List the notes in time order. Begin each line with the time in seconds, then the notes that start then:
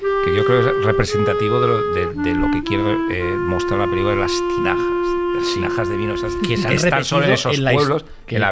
0.00 G4
1.07 G#4
2.13 D4
2.62 E4
3.17 F4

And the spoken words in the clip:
que yo creo que es representativo de lo, de, de lo que quiere eh, mostrar la película de las tinajas, las sí. tinajas de vino, esas que se están solo en esos en la, pueblos, que la